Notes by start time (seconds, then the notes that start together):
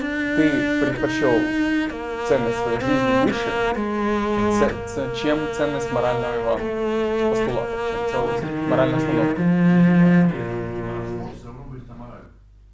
0.00 D4
0.96 D#4
1.89 A#3
2.80 C4
3.30 A#3
3.75 G#3
4.70 A#3
6.58 A3
7.49 A#3
8.42 D#3
9.37 F3
10.32 A#2